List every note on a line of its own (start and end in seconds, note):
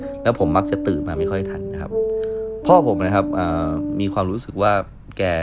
0.00 0.37 C#4
0.37 1.12 D4
1.14 1.89 G3
1.90 2.62 A3
2.62 4.12 D4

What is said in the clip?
แล้วผมมักจะตื่นมาไม่ค่อยทันนะครับพ่อผมนะครับมีความรู้สึกว่าแก